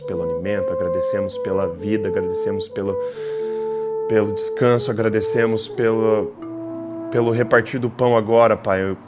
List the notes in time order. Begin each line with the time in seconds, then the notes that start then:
0.00 B4
0.43 C5
1.31 B4
1.77 A4
2.69 B4
3.13 A4
4.73 G#4
4.97 A4
5.65 G#4
5.74 F#4
5.88 G#4
6.36 E4